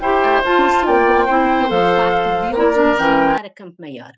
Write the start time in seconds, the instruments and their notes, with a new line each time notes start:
0.00 bassoon E4, clarinet G4, oboe C5, flute G5
0.43 bassoon F4, clarinet F4, flute A5
0.86 bassoon A#3, oboe D5, flute G5
1.25 bassoon C4, clarinet E4, oboe C5
1.67 bassoon F3, clarinet A4, flute F5
2.50 bassoon A#3, clarinet E4, oboe A#4
2.57 flute D5
2.74 clarinet D4
2.97 bassoon E3, clarinet C#4, flute G5